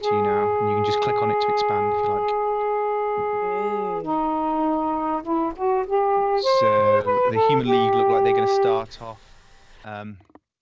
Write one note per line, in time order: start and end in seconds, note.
0.00 4.02 G#4
4.02 5.22 D#4
5.22 5.52 E4
5.56 5.86 F#4
5.86 6.42 G4
6.42 7.02 C5
7.04 7.32 B4
7.32 7.62 A4
7.64 8.84 G4